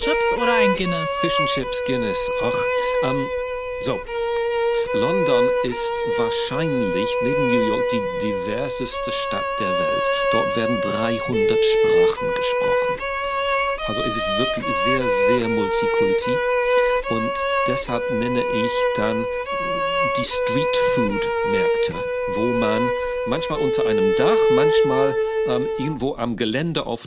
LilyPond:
\new Staff \with { instrumentName = "violin" } { \time 4/4 \tempo 4 = 74 ais'8 b'8 cis''4 b'2~ | b'4 ais'4 b'4 ais'4 | b'2. cis''4~ | cis''2 a'4 b'4 |
cis''4 dis''4 cis''8 b'8 ais'4 | b'4 cis''4 b'2 | cis''4 b'4 ais'4 b'4~ | b'4 a'2. | }